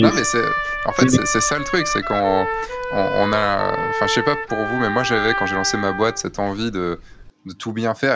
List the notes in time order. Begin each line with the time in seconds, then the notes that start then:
0.00 D5
0.89 C#5
1.11 D5
1.56 C#5
1.78 D5
2.01 E5
2.22 A4
2.68 B4
3.57 A4
4.48 G4